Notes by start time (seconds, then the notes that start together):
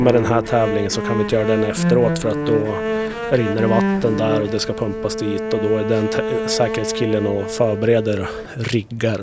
0.00 A2
0.45 A3
0.91 G#3
1.30 A3
1.76 F3
1.99 E3
2.21 D3
2.67 A3
3.11 A#3
3.36 A3
3.56 G3
4.01 D3
4.45 A3